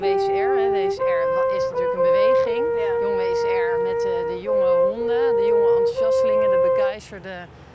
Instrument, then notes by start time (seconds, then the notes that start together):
horn
0.00 G4
0.97 C5
1.73 B4
1.96 C5
2.45 A#4
4.45 C5
4.96 A#4
5.95 C5